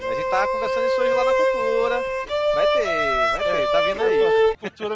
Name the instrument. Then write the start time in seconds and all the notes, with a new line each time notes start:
violin
0.00 C5
2.28 D5
2.84 E5
3.38 D5
3.98 A4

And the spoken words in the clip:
A gente tá conversando isso hoje lá na cultura. Vai ter, vai ter, É, tá vindo aí. eu Cultura